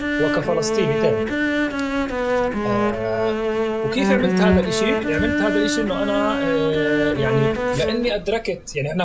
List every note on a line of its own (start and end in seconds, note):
0.00 0.42 D4
0.43 1.27 A3
1.29 1.71 D4
1.71 2.09 C#4
2.09 2.51 B3
2.53 2.94 G#3
2.94 3.97 A3
3.97 4.18 G3
4.22 4.64 F#3
4.64 5.02 A3
5.02 5.86 D4
5.89 6.73 C#4
6.74 7.15 D4
7.15 7.55 A3
7.55 7.76 B3
7.80 8.01 A3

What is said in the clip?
وكفلسطيني ثانيا آه وكيف عملت هذا الإشي؟ عملت هذا الإشي إنه أنا آه يعني لأني أدركت يعني إحنا